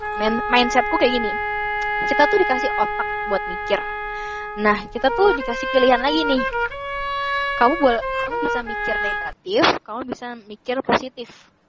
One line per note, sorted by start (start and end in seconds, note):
0.00 5.05 G#4
5.06 5.39 A#4
5.39 6.04 C5
6.06 6.36 A#4
6.36 6.51 C5
6.51 6.68 A#4
6.70 8.00 C#5
8.00 8.29 C5
8.29 8.62 A#4
8.65 9.31 G#4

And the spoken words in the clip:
Main, mindsetku kayak gini. Kita tuh dikasih otak buat mikir. Nah kita tuh dikasih pilihan lagi nih. Kamu boleh kamu bisa mikir negatif kamu bisa mikir positif.